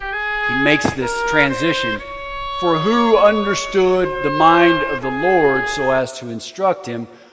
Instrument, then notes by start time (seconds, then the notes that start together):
oboe
0.00 G#4
1.00 A#4
1.49 C5
1.99 C#5
4.03 C5
5.01 G#4